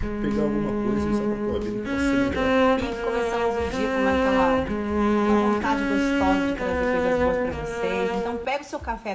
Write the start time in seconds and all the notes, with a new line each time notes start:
0.02 G#3
1.85 C#4
2.35 C4
2.79 A#3
3.72 C4
4.68 G#3
5.62 C#4
6.58 B3
7.51 A#3